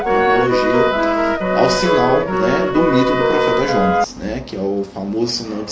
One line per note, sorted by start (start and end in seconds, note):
0.00 0.48 A#3
0.00 0.93 F#4
0.00 0.49 C#5
0.00 0.45 F#5
0.48 0.70 B3
0.48 1.16 B4
0.48 0.91 D#5
0.72 0.90 A#3
0.90 1.35 G#3
0.90 1.38 E4
0.90 1.35 E5
1.16 1.38 A#4
1.35 1.81 F#3
1.35 1.80 F#4
1.35 2.26 B4
1.35 1.80 D#5
1.80 2.26 E3
1.80 2.25 G#4
1.80 2.73 C#5
2.26 2.72 F#3
2.26 3.62 F#4
2.26 2.70 A#4
2.73 3.18 B3
2.73 4.04 B4
2.73 3.62 D#5
3.18 3.62 A#3
3.62 4.04 G#3
3.62 4.04 G#4
3.62 4.04 F5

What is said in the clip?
uma analogia ao sinal né, do mito do profeta Jonas, né, que é o famoso sinal de